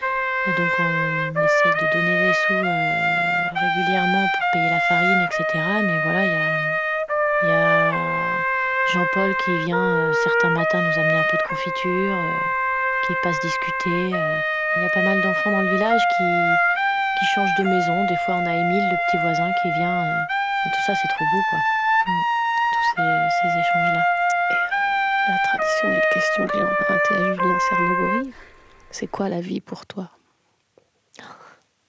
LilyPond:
\new Staff \with { instrumentName = "trumpet" } { \time 4/4 \tempo 4 = 68 c''4. d''8 dis''4 f''4 | g''4 f''4 dis''2 | d''4 c''2 ais'4 | dis''4 c''2. |
dis''2 f''4 g''4 | f''2. g''4 | a''4 ais''4 f''2 | g''4 dis''4 d''4 c''4 | }